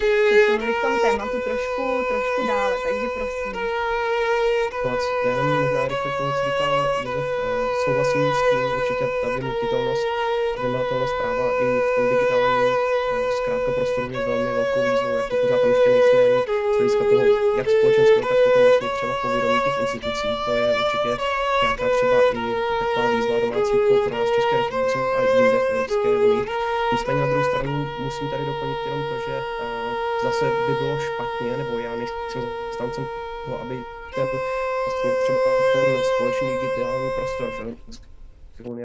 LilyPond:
\new Staff \with { instrumentName = "violin" } { \time 4/4 \tempo 4 = 51 gis'8 ais'8 b'2 ais'4 | b'4 cis''4 b'2 | ais'4 b'2. | cis''4 b'4 gis'4 a'8 b'8 |
cis''4 d''4 cis''8 b'8 ais'4 | gis'8 ais'8 c''4 gis'8 ais'8 b'8 ais'8~ | ais'1~ | ais'4 c''2. | }